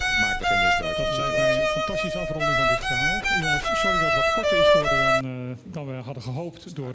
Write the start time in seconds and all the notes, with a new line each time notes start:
0.00 F#5
0.42 F5
0.82 D#5
2.39 E5
2.82 F#5
3.24 G5
3.41 F#5
3.64 E5
4.43 D5
4.84 E5